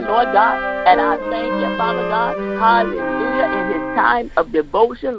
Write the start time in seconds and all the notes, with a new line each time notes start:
0.00 C4 G4 E5
0.61 D5
0.88 A#3 D4
1.17 G#3 D#4 C5
1.49 G3
1.77 F3 G#4 D5
2.33 G3 G4 B4
2.66 F4
2.93 C3 D#4 G4 C5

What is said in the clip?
Lord God. And I thank you, Father God. Hallelujah. In his time of devotion,